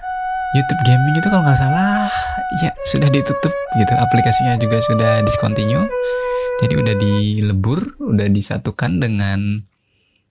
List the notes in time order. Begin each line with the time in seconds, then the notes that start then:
0.00 F#5
2.76 C#5
3.66 F#5
4.57 D5
5.48 C#5
5.89 B4